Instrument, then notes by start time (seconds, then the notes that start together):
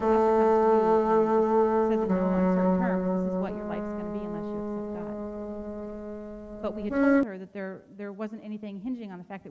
bassoon
0.00 A3
2.08 F#3
3.45 G#3
6.89 C#4